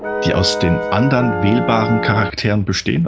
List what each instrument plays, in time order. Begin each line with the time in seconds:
0.00 tuba G#3, trombone D#4, horn B4, trumpet F#5
1.16 tuba F3, trombone D4, horn G#4, trumpet F5